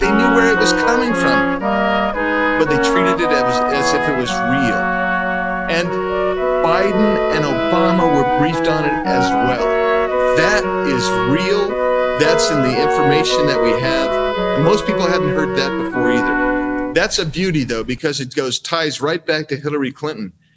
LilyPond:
<<
  \new Staff \with { instrumentName = "flute" } { \time 4/4 \tempo 4 = 113 ais'4 b'4 cis''4 dis''4 | b'4 cis''4 dis''4 cis''8 dis''16 e''16 | cis''2.~ cis''8 d''8 | e''4 dis''4 e''4 fis''4 |
gis''4 fis''4 e''4 dis''4 | cis''2 dis''4 e''4 | fis''4 dis''4 e''4 dis''8 cis''8~ | cis''2 b'2 | }
  \new Staff \with { instrumentName = "oboe" } { \time 4/4 fis'2 gis'4 ais'4 | gis'4 fis'8 e'8 dis'4 gis'4 | fis'2. ais'4 | b'1~ |
b'4 ais'8 b'8 cis''4 b'4 | ais'2 b'2 | cis''4 b'2.~ | b'4 ais'4 fis'2 | }
  \new Staff \with { instrumentName = "clarinet" } { \time 4/4 cis'4 dis'4 cis'4 ais4 | dis'4 cis'4 b2 | ais2. fis'4~ | fis'2 e'4. dis'8 |
e'8 dis'8 cis'4 fis'2~ | fis'2. gis'4 | fis'2 e'8 fis'8 gis'4 | fis'4. e'8 d'2 | }
  \new Staff \with { instrumentName = "bassoon" } { \time 4/4 fis4 f8 dis8 f4 g4 | gis4 ais4 b4 e4 | fis1 | b4 a4 gis8 e8 b4 |
e4 fis8 gis8 ais4 b4 | fis2 b4 ais8 gis8 | ais4 b8 ais8 gis4 fis8 e8 | fis2 b,2 | }
>>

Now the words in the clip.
They knew where it was coming from. But they treated it as, as if it was real. And Biden and Obama were briefed on it as well. That is real. That's in the information that we have. And most people hadn't heard that before either. That's a beauty though, because it goes ties right back to Hillary Clinton.